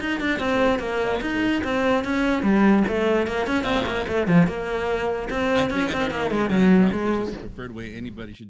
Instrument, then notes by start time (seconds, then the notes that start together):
cello
0.00 D#4
0.20 D4
0.39 C4
0.79 A#3
1.21 D#4
1.63 C4
2.04 C#4
2.42 G3
2.87 A3
3.27 A#3
3.46 C#4
3.63 C4
3.85 A#3
4.07 A3
4.27 F3
4.47 A#3
5.29 C4
5.70 C#4
5.92 C4
6.10 A#3
6.30 G#3
6.50 F#3
6.92 G#3